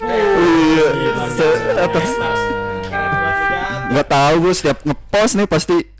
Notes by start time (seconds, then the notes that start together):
0.00 A4
0.58 A#4
1.44 A4
1.79 A#4
2.91 G4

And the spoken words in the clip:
Gila, Iya, haters. Keren banget lu Jat. Enggak tahu gue setiap ngepost nih pasti